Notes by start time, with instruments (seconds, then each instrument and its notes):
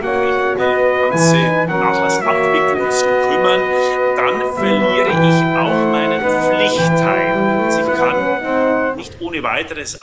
0.00 double bass A#3, horn F#4, saxophone C#5, trumpet F#5
0.58 double bass B3, saxophone B4, trumpet D#5
1.10 double bass E3, horn E4, trumpet G#5
1.39 horn D#4
1.67 double bass F#3, horn C#4, saxophone A#4, trumpet F#5
2.21 double bass A#3, horn F#4, saxophone C#5, trumpet E5
2.75 double bass B3, saxophone B4, trumpet D#5
4.55 double bass G3, horn B3, trumpet E5
4.81 double bass F#3
5.09 double bass E3, horn E4, trumpet G5
5.64 double bass A3, saxophone C5, trumpet F#5
6.21 double bass B3, horn D#4, saxophone B4
6.75 double bass E3, horn E4, trumpet G5
7.04 double bass F#3
7.32 double bass G3
7.58 double bass A3
7.87 double bass B3, trumpet F#5
8.14 horn C#4
8.39 double bass C4, horn D#4, saxophone C5